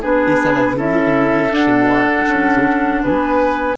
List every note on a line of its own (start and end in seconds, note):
0.00 0.77 B3
0.00 0.76 D4
0.00 0.75 G#4
0.00 0.78 B4
0.76 1.51 C#4
0.76 1.50 E4
0.76 3.01 A4
0.76 1.54 E5
1.50 3.75 D4
1.50 2.26 D4
1.50 3.04 F#5
2.27 3.03 C#4
3.03 3.75 B3
3.03 3.75 B4
3.03 3.75 G#5